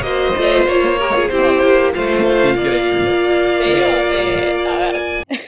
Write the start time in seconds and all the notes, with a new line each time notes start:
0.00 A#3 F#4 C5 D#5
0.36 A3 F4
0.66 A#3 C#5
0.98 G4 A#4
1.14 F4 G#4
1.28 C4 E4 G4 C5
1.62 A#3
1.92 A3 F4 C5 F5
2.55 A#3 D5
4.92 G#5